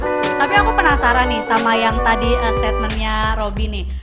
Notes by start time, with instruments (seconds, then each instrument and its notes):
0.00 tuba B3, trombone D4, horn F#4, trumpet B4
0.24 tuba C#4
0.48 tuba D4, trombone F#4, horn B4
0.95 tuba C#4, trombone E4, horn A#4, trumpet F#5
1.21 tuba B3, trombone D4, horn B4
1.45 tuba A#3, trombone C#4, horn C#5
1.70 trombone F#4, trumpet E5
1.93 tuba B3, horn B4, trumpet D5
2.45 trombone G4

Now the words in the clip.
Tapi aku penasaran nih sama yang tadi eh, statementnya Robi nih.